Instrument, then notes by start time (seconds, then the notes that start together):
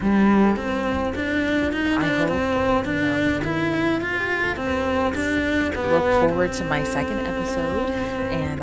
cello
0.01 G3
0.56 C4
1.15 D4
1.72 D#4
2.01 D4
2.28 C4
2.84 D4
3.44 E4
4.01 F4
4.56 C4
5.14 D4
5.75 B3
6.29 C4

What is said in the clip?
me. I hope you know you look forward to my second episode, and